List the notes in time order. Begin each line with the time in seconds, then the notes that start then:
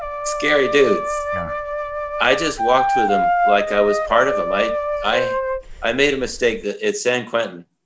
0.00 D5
2.57 G5
3.08 F5
3.56 D#5
4.07 D5
5.11 C5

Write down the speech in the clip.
scary dudes. Yeah. I just walked with them like I was part of them. I I I made a mistake that it's San Quentin.